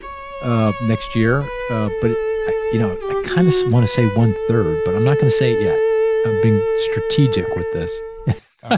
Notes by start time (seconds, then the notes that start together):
0.02 C#5
1.41 B4
1.86 A4
3.01 G4
3.25 F#4
3.74 B4
4.19 A4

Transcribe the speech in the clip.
Uh, next year. Uh, but I, you know, I kind of want to say one third, but I'm not going to say it yet. I'm being strategic with this. All